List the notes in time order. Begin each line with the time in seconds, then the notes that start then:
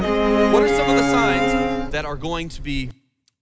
0.00 G#3 C4 G#4 D#5
0.65 C#3 C#4 F5
1.26 C4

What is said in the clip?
What are some of the signs that are going to be